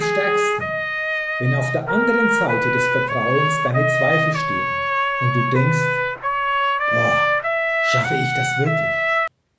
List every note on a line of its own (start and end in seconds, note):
0.00 0.60 G#4
0.60 1.83 D#5
1.87 2.47 A#4
2.47 3.08 B4
3.08 3.70 C#5
3.73 4.34 D#5
4.34 5.54 C#5
5.54 6.16 B4
6.22 6.79 C#5
6.79 7.41 D5
7.43 8.04 E5
8.04 8.65 F#5
8.66 9.28 E5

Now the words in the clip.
stärksten, wenn auf der anderen Seite des Vertrauens deine Zweifel stehen und du denkst, boah, schaffe ich das wirklich?